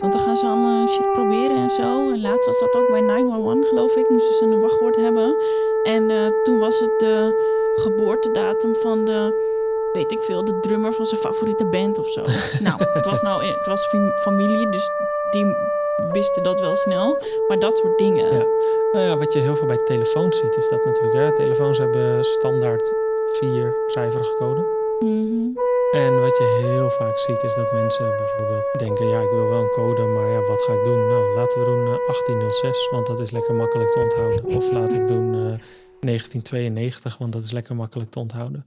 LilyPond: \new Staff \with { instrumentName = "horn" } { \time 4/4 \tempo 4 = 54 g'2 b'4 a'4~ | a'1~ | a'2.~ a'8 d''8~ | d''2~ d''8 cis''4 a'8~ |
a'1~ | a'2. b'4 | cis''2 b'2~ | b'2 ais'4 fis'4 | }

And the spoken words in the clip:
Want dan gaan ze allemaal shit proberen en zo. En laatst was dat ook bij 911, geloof ik. Moesten ze een wachtwoord hebben. En eh, toen was het de geboortedatum van de... Weet ik veel, de drummer van zijn favoriete band of zo. nou, het was nou het was fam- familie, dus die wisten dat wel snel. Maar dat soort dingen. Ja. Nou ja, wat je heel veel bij telefoons ziet, is dat natuurlijk. Hè? Telefoons hebben standaard vier cijferige code. Mhm. En wat je heel vaak ziet, is dat mensen bijvoorbeeld denken: ja, ik wil wel een code, maar ja, wat ga ik doen? Nou, laten we doen eh, 1806, want dat is lekker makkelijk te onthouden. Of laat ik doen eh, 1992, want dat is lekker makkelijk te onthouden.